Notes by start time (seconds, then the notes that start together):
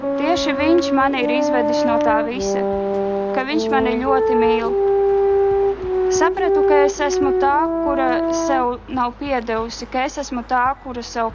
0.00 C#4
1.15 D4
2.31 G3
3.47 A3
4.03 A4
4.60 G4
5.77 F#4
6.35 G4
6.97 F#4
7.49 E4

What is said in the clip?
tieši Viņš mani ir izvedis no tā visa ka viņš mani ļoti mīl. Sapratu, ka es esmu tā, kura sev nav piedevusi, ka es esmu tā, kura sev